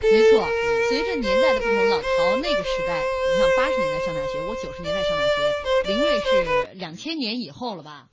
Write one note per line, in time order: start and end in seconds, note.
0.01 0.40 A4
0.40 1.21 A#4
1.22 1.59 C5
1.59 2.00 A#4
2.02 2.42 C5
2.44 2.63 D5
2.63 4.84 C5
4.84 5.63 D5
5.63 5.84 C5
5.84 6.24 D5
6.24 6.44 C5
6.45 6.65 B4